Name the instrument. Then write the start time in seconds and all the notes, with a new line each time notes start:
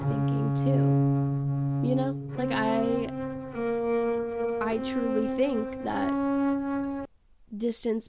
double bass
0.00 C#3
2.35 C4
3.53 A#3
4.72 C4
5.89 C#4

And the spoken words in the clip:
thinking too. You know? Like I I truly think that distance